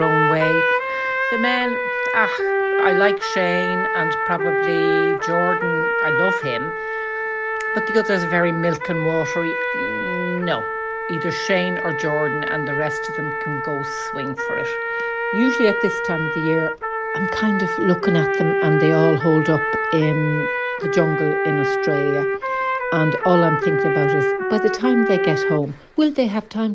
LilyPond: \new Staff \with { instrumentName = "trumpet" } { \time 4/4 \tempo 4 = 75 a'8 b'8 c''4 b'4 g'4 | a'4. g'4 a'8 ais'4 | a'2. b'4~ | b'4 a'2.~ |
a'2 ais'2~ | ais'4 a'4. g'4. | a'4 b'4 g'2 | c''8 b'8 a'8 g'4 fis'8 g'4 | }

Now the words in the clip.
own way. The men, ah, I like Shane and probably Jordan. I love him. But the others are very milk and watery. No, either Shane or Jordan, and the rest of them can go swing for it. Usually at this time of the year, I'm kind of looking at them and they all hold up in the jungle in Australia. And all I'm thinking about is by the time they get home, will they have time